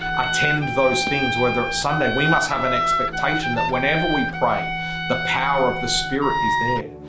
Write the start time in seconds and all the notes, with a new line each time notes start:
0.00 F#5
0.61 G5
1.88 F#5
2.49 E5
3.12 F#5
3.42 G5
3.56 A5
3.72 G5
4.32 F#5
6.21 A#5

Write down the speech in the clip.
attend those things, whether it's Sunday. We must have an expectation that whenever we pray, the power of the Spirit is there.